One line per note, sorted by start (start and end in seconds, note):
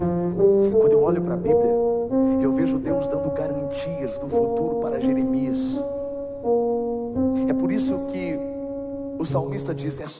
0.00 0.36 F3
0.37 0.71 G3
0.71 1.06 A3
1.06 1.42 F3
1.44 2.09 A#3
2.09 2.81 C4
2.86 4.29 C#4
4.31 5.01 A#3
5.01 5.72 C4
5.72 6.43 C#4
6.43 7.15 A#3
7.15 7.85 C4
7.85 9.28 C#4
9.28 9.99 C#3